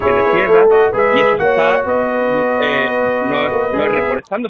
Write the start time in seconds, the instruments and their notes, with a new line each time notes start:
0.00 tuba C#4, trombone E4, horn G#4, trumpet C#5
0.25 tuba B3
0.46 tuba A3, horn A4
0.69 trombone F#4, trumpet D#5
0.91 tuba G#3, trombone G#4, horn B4
0.97 trumpet E5
1.38 tuba A#3, trombone F#4, horn C#5, trumpet F#5
1.85 tuba B3, horn B4, trumpet D#5
3.50 tuba A#3
3.71 tuba G#3, trombone G#4
3.93 tuba B3, trumpet E5